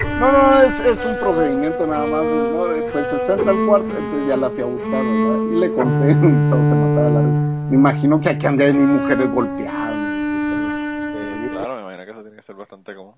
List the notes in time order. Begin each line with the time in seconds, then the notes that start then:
0.02 D4
0.96 B3
1.94 A#3
2.90 B3
3.40 A3
3.88 G#3
4.83 A3
5.82 D3
8.71 C#4
9.66 D4